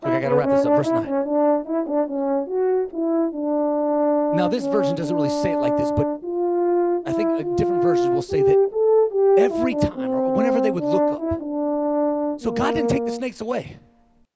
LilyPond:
\new Staff \with { instrumentName = "horn" } { \time 4/4 \tempo 4 = 145 e'8 b8 cis'8 d'8 e'8 cis'8 d'4 | e'8 d'8 cis'4 fis'4 e'4 | d'2. cis'4 | d'2. f'4~ |
f'4 e'4 f'2 | g'4 a'4 g'4 e'8 d'8 | c'2 d'4 e'8 d'8~ | d'2 ais2 | }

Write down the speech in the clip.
quick. I got to wrap this up. Verse 9. Now, this version doesn't really say it like this, but I think uh, different versions will say that every time or whenever they would look up. So God didn't take the snakes away,